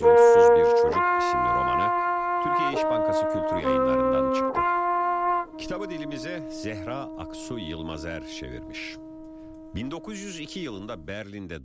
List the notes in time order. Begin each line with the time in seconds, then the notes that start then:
0.01 A#3
0.93 F4
2.73 D#4
3.62 C4
4.55 F4
5.45 D#4